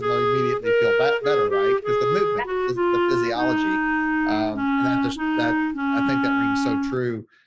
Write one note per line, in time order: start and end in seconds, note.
0.01 0.61 G#4
0.62 1.21 A#4
1.21 1.49 G#4
1.49 1.79 G4
1.82 2.42 G#4
2.44 2.73 F#4
2.73 3.33 F4
3.33 4.53 D#4
4.53 5.13 C#4
5.15 5.74 D#4
5.74 6.95 C#4